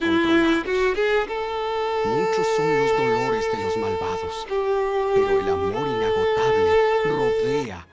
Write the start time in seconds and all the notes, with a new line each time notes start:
0.00 E4
0.65 F#4
0.95 G#4
1.27 A4
4.49 G4
5.73 A4